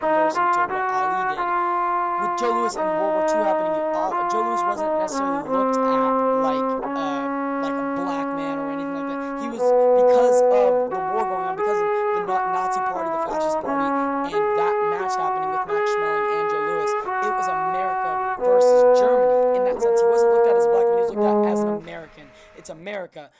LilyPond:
\new Staff \with { instrumentName = "trombone" } { \time 4/4 \tempo 4 = 88 dis'8 f'8 fis'4 f'2 | dis'2 f'4 dis'8 cis'8 | c'2 cis'2~ | cis'2 b2 |
fis'4 gis'4 fis'4 e'8 dis'8 | cis'4 gis'4 fis'4 gis'4~ | gis'4 fis'2 b4~ | b4 ais2 gis4 | }